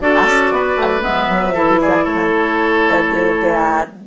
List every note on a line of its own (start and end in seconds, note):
0.00 0.26 D4
0.00 1.01 F#4
0.00 0.53 A4
0.00 1.03 D5
0.26 0.51 C#4
0.51 0.76 B3
0.51 1.53 B4
0.76 1.01 A3
1.01 1.27 G#3
1.01 1.52 B3
1.01 1.79 E5
1.28 1.54 F#3
1.53 2.06 E3
1.53 3.83 E4
1.53 1.79 A4
1.81 2.04 G#4
1.81 2.05 D5
2.04 3.83 A3
2.04 3.83 A4
2.04 3.83 C#5